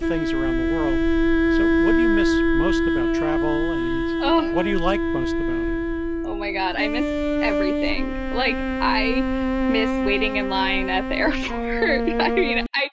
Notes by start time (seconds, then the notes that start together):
0.01 E4
6.76 D4
7.94 C4
11.49 A#3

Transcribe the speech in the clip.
things around the world. So, what do you miss most about travel, and oh. what do you like most about it? Oh my god, I miss everything. Like I miss waiting in line at the airport. I mean, I